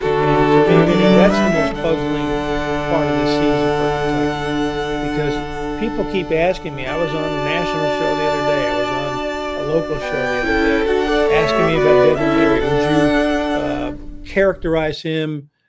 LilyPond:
<<
  \new Staff \with { instrumentName = "violin" } { \time 4/4 \tempo 4 = 138 a'2 d''4 e''4 | fis''1~ | fis''1~ | fis''2.~ fis''8. a''16~ |
a''1~ | a''2. g''4~ | g''4 fis''4 e''4 d''4 | e''4 fis''2. | }
  \new Staff \with { instrumentName = "violin" } { \time 4/4 fis'4. g'8 a'4 b'8 a'8~ | a'1~ | a'1~ | a'2.~ a'8. d''16~ |
d''1~ | d''1 | a'4. d''8 cis''4 b'4 | a'1 | }
  \new Staff \with { instrumentName = "viola" } { \time 4/4 d'2.~ d'8 cis'8 | d'1~ | d'1~ | d'2.~ d'8. fis'16~ |
fis'1~ | fis'1 | e'4 fis'8 a'4 g'8 fis'4 | e'4 d'2. | }
  \new Staff \with { instrumentName = "cello" } { \time 4/4 d4. e8 fis4 g8 a8 | d1~ | d1~ | d2.~ d8. d'16~ |
d'1~ | d'2. b4 | cis'4 d'4 a4 b4 | cis'4 d'2. | }
>>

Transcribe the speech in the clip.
And to me, Vinny, that's the most puzzling part of this season for Kentucky because people keep asking me. I was on a national show the other day. I was on a local show the other day, asking me about Devin Leary. Would you uh, characterize him